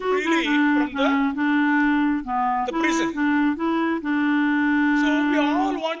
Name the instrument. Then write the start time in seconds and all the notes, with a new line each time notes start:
clarinet
0.00 F#4
0.22 E4
0.43 D4
0.92 C#4
1.34 D4
2.23 B3
2.69 E4
3.13 D4
3.56 E4
4.01 D4